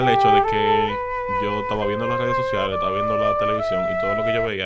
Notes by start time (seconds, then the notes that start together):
0.00 G4
0.43 A4
0.87 B4
1.80 C5
2.70 D5
3.58 E5